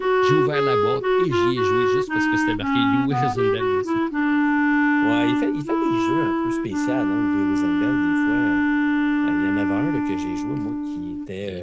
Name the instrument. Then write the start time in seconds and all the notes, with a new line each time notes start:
clarinet
0.00 F#4
0.49 G#4
1.00 F#4
1.28 F4
1.53 F#4
2.07 D#4
2.58 C#4
3.09 B3
3.34 G4
3.57 F#4
3.84 E4
4.10 D4
5.64 E4
6.68 D4